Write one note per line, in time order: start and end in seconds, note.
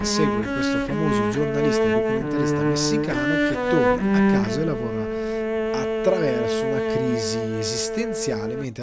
0.00 0.43 G#3
0.44 0.88 C#4
0.90 1.34 G#3
1.35 2.20 A3
2.20 3.09 D3
3.13 3.54 D4
3.54 3.98 B3
3.99 4.44 G3
4.46 8.65 A3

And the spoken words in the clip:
Segue questo famoso giornalista e documentarista messicano che torna a casa e lavora attraverso una crisi esistenziale mentre